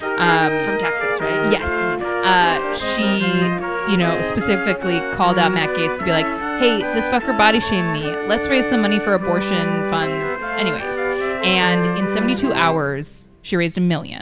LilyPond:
<<
  \new Staff \with { instrumentName = "trumpet" } { \time 4/4 \tempo 4 = 150 dis''8 f''8 g''4 f''4 dis''4 | f''4 d''4 c''4 dis''4 | f''8 dis''8 cis''4 dis''4 f''4 | fis''4 cis''4 d''4 e''4 |
fis''4 g''4 a''2 | fis''2. d''4~ | d''4 e''4 f''4 g''8 f''8 | e''4 d''2 c''4 | }
  \new Staff \with { instrumentName = "trumpet" } { \time 4/4 ais'4 dis''4. d''8 ais'4 | c''4 ais'4 g'4 c''8 ais'8 | c''4 ais'4 gis'2 | fis'4 ais'4 b'4 a'4~ |
a'4 b'4 a'4 cis''4 | d''2. b'4~ | b'4 c''2 d''4~ | d''8 c''4. b'4 g'4 | }
  \new Staff \with { instrumentName = "horn" } { \time 4/4 g'8 gis'8 ais'4. gis'8 g'4 | f'2 dis'8 d'8 c'4 | f'4. fis'8 f'8 dis'8 cis'4~ | cis'4 fis'2 e'4 |
d'2 e'4 a'4~ | a'2. g'4~ | g'2 a'4 g'4~ | g'8 a'16 ais'16 a'4 g'8 f'8 e'4 | }
  \new Staff \with { instrumentName = "cello" } { \time 4/4 dis'2 ais4 dis4 | a4 ais4 c'8 ais8 gis8 g8 | f4 ais4 c'4 cis'4 | ais4 fis4 b4 cis'4 |
d'4 b4 cis'4 a4 | d'2. g4~ | g4 c'8 b8 a4 b4 | c'4 f4 g4 c4 | }
>>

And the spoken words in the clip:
um, from Texas, right? Yes. Uh, she, you know, specifically called out Matt Gaetz to be like, hey, this fucker body shamed me. Let's raise some money for abortion funds, anyways. And in 72 hours, she raised a million.